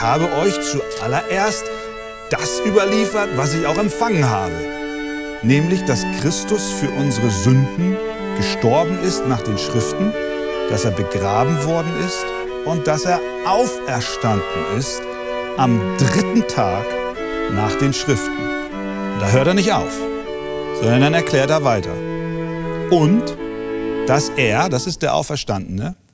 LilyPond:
<<
  \new Staff \with { instrumentName = "violin" } { \time 4/4 \tempo 4 = 77 f''4 e''2 d''4 | e''4 fis''2 a''4 | g''2 e''2 | d''2~ d''8 e''8 fis''4 |
dis''2 e''4 d''4 | cis''4 d''4 e''4 fis''4 | e''2 d''2 | b'2 a'2 | }
  \new Staff \with { instrumentName = "violin" } { \time 4/4 d''4 cis''2 b'4 | a'1 | b'2 a'4. g'8 | fis'4 a'4 b'4 cis''4 |
b'2 cis''4 b'4 | ais'4 b'4 a'8 g'8 fis'4 | b'4 a'2.~ | a'4 gis'4 e'2 | }
  \new Staff \with { instrumentName = "viola" } { \time 4/4 a'2. fis'8 g'8 | fis'8 e'8 d'2.~ | d'2. cis'4 | a4 fis'4 g'4 fis'4~ |
fis'2 g'4 fis'4~ | fis'2 e'4 d'4~ | d'4 cis'4 fis'2 | e'4. d'8 cis'2 | }
  \new Staff \with { instrumentName = "cello" } { \time 4/4 d'4 a2 b4 | cis'4 d'2 fis4 | g2 a8 g8 a4 | d4 d'8 cis'8 b4 ais4 |
b2 ais4 b4 | fis4 b4 cis'4 d'4 | g4 a4 d2 | e2 a,2 | }
>>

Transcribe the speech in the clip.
habe euch zuallererst das überliefert, was ich auch empfangen habe, nämlich, dass Christus für unsere Sünden gestorben ist nach den Schriften, dass er begraben worden ist und dass er auferstanden ist am dritten Tag nach den Schriften. Und da hört er nicht auf, sondern dann erklärt er weiter. Und dass er, das ist der Auferstandene,